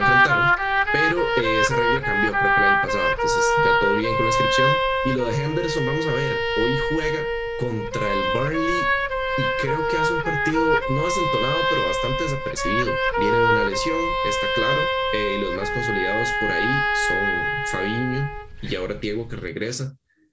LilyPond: \new Staff \with { instrumentName = "oboe" } { \time 4/4 \tempo 4 = 104 g'8 f'8 g'8 gis'8 ais'8 c''8 ais'8 gis'8 | g'4 c''8 ais'4. c''4~ | c''4 ais'2.~ | ais'4.~ ais'16 c''4 cis''4 c''16~ |
c''8. ais'4 gis'8 ais'8 c''4~ c''16~ | c''4.~ c''16 cis''8 c''8 ais'4 c''16~ | c''2. gis'4~ | gis'1 | }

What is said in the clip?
enfrentaron. Pero eh, esa regla cambió, creo que el año pasado. Entonces, ya todo bien con la inscripción. Y lo de Henderson, vamos a ver, hoy juega contra el Burnley y creo que hace un partido no desentonado, pero bastante desapercibido. Viene de una lesión, está claro, eh, y los más consolidados por ahí son Fabiño y ahora Diego que regresa